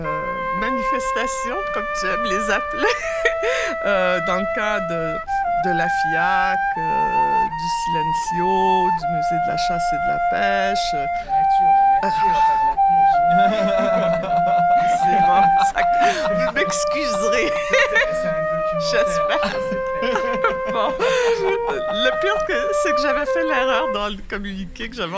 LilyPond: \new Staff \with { instrumentName = "flute" } { \time 4/4 \tempo 4 = 80 c''2 d''2 | e''2. g''16 f''16 g''8~ | g''4 a''4 ais''4 a''4 | f''2. g''4 |
a''4 g''8 f''8 e''4 f''4 | g''4 f''8 dis''8 d''2 | dis''4 d''4 c''2 | ais'4 dis''4 d''4 c''4 | }